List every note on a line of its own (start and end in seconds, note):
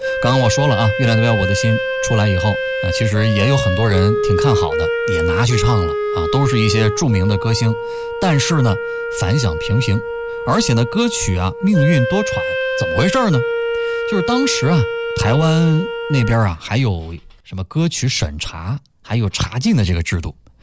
0.00 3.12 C5
3.13 3.90 C#5
3.90 4.68 G#4
4.68 5.46 A#4
5.48 7.03 G#4
7.03 11.71 A#4
11.71 13.27 C5
13.29 16.41 A#4